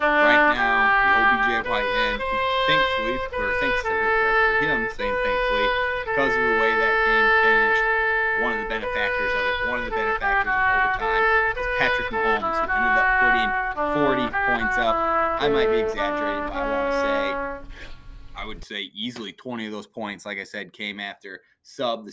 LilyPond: \new Staff \with { instrumentName = "oboe" } { \time 4/4 \tempo 4 = 109 d'4 g'2 b'4 | c''2 b'4 a'4~ | a'4 b'2 a'4~ | a'1 |
b'2 a'8 g'8 fis'4 | a'4 b'4 a'8 e'8 fis'4~ | fis'4 d'4 g'8 fis'8 e'4 | a4 d'4 cis'2 | }